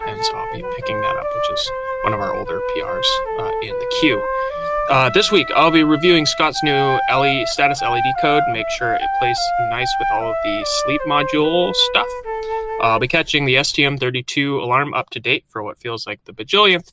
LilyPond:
\new Staff \with { instrumentName = "flute" } { \time 4/4 \tempo 4 = 147 a'4. b'8 c''4 d''4 | c''2 b'4 c''4 | a'4 b'4 c''4 d''4 | e''1 |
g''4. f''8 e''8 f''8 g''4 | f''4 e''8 f''8 g''4 f''4 | g''4 e''4 d''4 c''4 | b'2 a'2 | }